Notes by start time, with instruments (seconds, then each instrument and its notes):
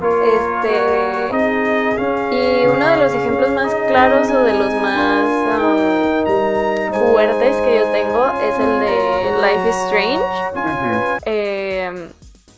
0.00 tuba A#3, trombone F4, horn A#4, trumpet C#5
0.67 trombone F#4
1.30 tuba C4, trombone D#4, horn G#4, trumpet D#5
1.96 trombone C#4, tuba C#4, trumpet F5
2.63 tuba C#3
3.29 tuba C#4
3.61 trombone D#4, trumpet D#5
3.95 tuba C4
4.28 trumpet G#5
4.93 tuba D4, trombone F4, horn A#4
5.57 tuba D#4, trombone D#4, trumpet G5
6.25 tuba G3, trumpet A#5
6.90 tuba G#3, horn C5, trumpet G#5
8.23 tuba C#4, trombone F4, horn C#5
8.55 tuba C4
8.86 tuba A#3, trumpet A#5
9.22 tuba G#3, trombone F#4
9.53 tuba F#3
10.54 tuba C#4, trombone F4, trumpet G#5
10.87 horn B4